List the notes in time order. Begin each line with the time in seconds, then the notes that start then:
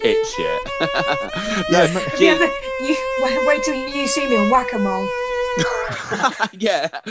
0.00 A4
0.32 B4
0.66 C#5
1.28 D#5
1.96 C#5
2.61 C5
3.90 C#5
4.57 B4